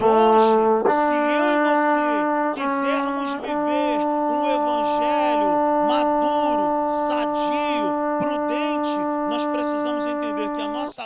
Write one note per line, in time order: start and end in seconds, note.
0.00 0.85 A3
0.87 2.57 D4
2.57 3.42 C#4
3.43 10.92 D4